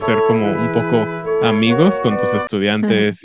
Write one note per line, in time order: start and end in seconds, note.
0.00 0.41 A3
0.00 1.66 E4
0.00 0.41 A4
0.00 0.39 C#5
0.41 1.23 E3
0.41 1.24 G#4
0.41 1.25 B4
1.23 1.64 A3
1.23 1.64 A4
1.23 2.07 C#5
1.64 2.06 A#3
1.64 2.47 F#4
1.64 2.05 C#5
2.08 2.47 B3
2.08 2.47 B4
2.08 2.47 D5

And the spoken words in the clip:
ser como un poco amigos con tus estudiantes